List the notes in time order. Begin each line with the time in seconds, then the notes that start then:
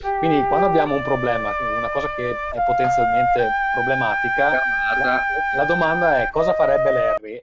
0.02 G4
0.85 D5
2.56 F5
3.36 G5
6.33 D#5